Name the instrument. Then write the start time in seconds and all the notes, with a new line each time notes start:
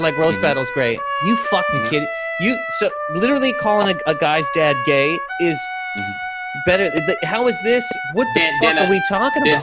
trumpet
0.00 B4
0.96 C#5
1.43 D5
1.92 E5
2.89 D5
4.32 C#5
5.28 F#5
6.72 E5
7.18 F#5
8.16 A5
8.65 G5
9.14 A5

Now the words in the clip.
like roast Mhm. battle's great. You fucking Mhm. kid. You so literally calling a, a guy's dad gay is Mhm. Better. How is this? What the Then- fuck then, are uh, we talking Did about?